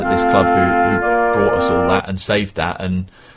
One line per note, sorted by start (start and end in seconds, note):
0.00 1.02 A3
0.00 1.00 C4
0.00 1.99 F4
0.00 1.00 F5
1.00 1.50 A#3
1.00 1.99 A#3
1.00 1.99 D5
1.55 1.99 C4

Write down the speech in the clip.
at this club who who brought us all that and saved that, and